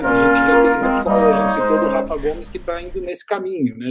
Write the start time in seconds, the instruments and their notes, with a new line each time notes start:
0.00 bassoon A#2, clarinet C#4, oboe F4, flute A#4
0.52 bassoon A#3
0.77 bassoon G#3, clarinet C4
1.04 bassoon G3, clarinet A#3, oboe D#4, flute D#5
1.31 flute C#5
1.56 bassoon G#3, clarinet G#3, flute C5
1.80 bassoon C#3